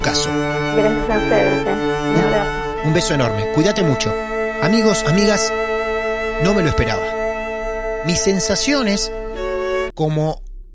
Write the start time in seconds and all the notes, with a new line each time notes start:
0.00 D3 D4 A4 F#5
1.09 C#3 E4 G5
1.65 D3 D4 F#5
2.74 A3 C#4 E5
9.34 F#4 C#5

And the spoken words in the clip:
caso. Gracias a ustedes, eh. Un Un- abrazo. Un beso enorme. Cuídate mucho. Amigos, amigas, no me lo esperaba. Mis sensaciones, como